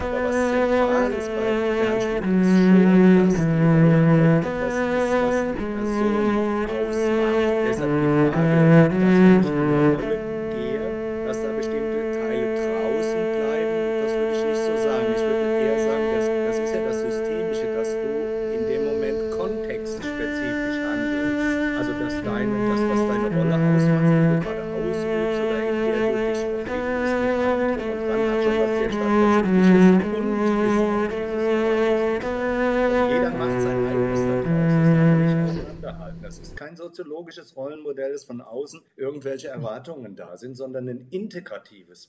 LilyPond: \new Staff \with { instrumentName = "cello" } { \time 4/4 \tempo 4 = 54 b4 a4 fis4 e4 | b4 gis4 a4 d8 e8 | fis8 d8 a2.~ | a1~ |
a2 d'2 | gis4 e4 a2 | b4 a4 gis8 fis8 gis4 | a4 b4 b,4 e4 | }